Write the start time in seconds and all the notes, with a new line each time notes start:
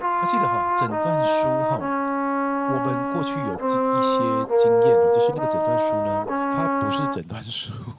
0.00 F4
0.90 D#4
1.79 C#4
3.58 C4
4.47 A#3
5.36 D#4
6.28 C#4